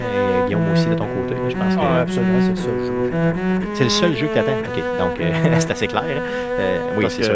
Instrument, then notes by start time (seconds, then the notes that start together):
cello
0.00 B3
0.51 E3
1.04 B2
1.54 F#3
1.83 E3
2.06 F#3
2.60 B2
3.11 E3
3.35 F#3
3.64 G#3
4.13 A3
4.66 B3
5.20 E3
5.67 B3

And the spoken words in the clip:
hein, Guillaume aussi, de ton côté. là, je pense que Ah, absolument, c'est le seul jeu que j'attends en fait. c'est le seul jeu que tu attends. OK. Donc, euh, c'est assez clair. hein. Euh, oui, Parce c'est que sûr.